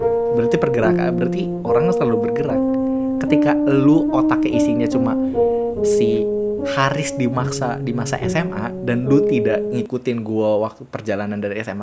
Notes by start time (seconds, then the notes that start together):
0.00 A#3
0.82 F3
1.66 A#3
2.48 C4
3.27 D4
4.08 D#4
4.52 D4
4.91 C4
5.34 A#3
5.76 G#3
6.58 C#4
7.37 C#3
8.22 F#3
9.03 G#3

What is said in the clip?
Berarti pergerakan berarti orang selalu bergerak. Ketika lu otaknya isinya cuma si Haris di masa di masa SMA dan lu tidak ngikutin gua waktu perjalanan dari SMA